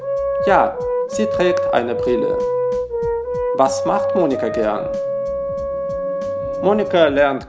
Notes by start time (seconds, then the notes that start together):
0.00 C#5
0.74 B4
1.08 C#5
1.83 B4
2.89 A#4
3.24 B4
3.61 C#5
4.32 D#5
4.69 C#5